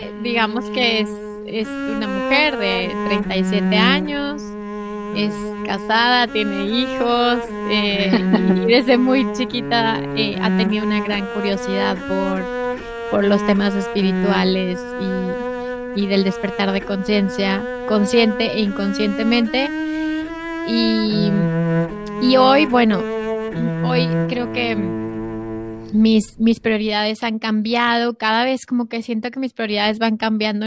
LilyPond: \new Staff \with { instrumentName = "cello" } { \time 4/4 \tempo 4 = 74 gis2 cis'8 c'8 ais8 gis8 | fis4 gis2~ gis8. cis'16~ | cis'16 c'8 ais8 gis8 fis4 gis4 cis16~ | cis8. fis8 gis8 ais8 b8 cis'8 b8 ais16~ |
ais16 gis8 ais8 fis8 b2 ais16~ | ais8. b2~ b16 cis'4 | dis'4 e'4 e4 gis4 | a4 e4 a,2 | }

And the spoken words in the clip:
digamos que es, es una mujer de 37 años, es casada, tiene hijos eh, y, desde muy chiquita eh, ha tenido una gran curiosidad por, por los temas espirituales y, y del despertar de conciencia, consciente e inconscientemente. Y, hoy, bueno, hoy creo que mis, mis prioridades han cambiado, cada vez como que siento que mis prioridades van cambiando